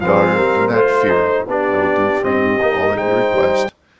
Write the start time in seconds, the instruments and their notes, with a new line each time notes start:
0.00 tuba F3, trombone C4, horn G#4, trumpet F5
0.35 tuba G3, horn A#4
0.70 tuba A3, trombone F4, trumpet C5, horn C5
1.09 trombone D#4
1.47 tuba B3, trombone D4, horn G4, trumpet D5
2.22 trombone C4, tuba C4, trumpet D#5
2.60 tuba A#3, trombone D#4
2.95 tuba G#3, horn C5, trumpet G5
3.33 tuba G3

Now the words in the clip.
daughter, do not fear. I will do for you all that you request.